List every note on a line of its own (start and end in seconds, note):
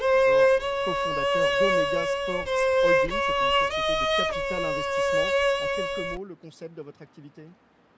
0.00 0.60 C5
0.60 2.45 C#5
2.45 3.07 C5
3.10 3.70 C#5
3.70 4.31 D#5
4.31 6.16 C#5